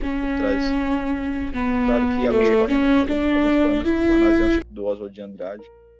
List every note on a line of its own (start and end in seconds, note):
0.02 1.53 C#4
1.53 2.30 B3
2.30 2.68 A3
2.68 3.07 C#4
3.07 3.84 D4
3.84 4.61 E4